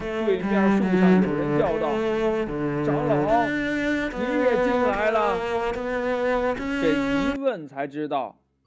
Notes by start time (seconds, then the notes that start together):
0.00 A3
0.42 G3
0.82 F#3
1.25 D3
1.67 A3
2.47 D3
3.28 D4
4.11 B3
4.94 A#3
5.74 B3
6.58 C#4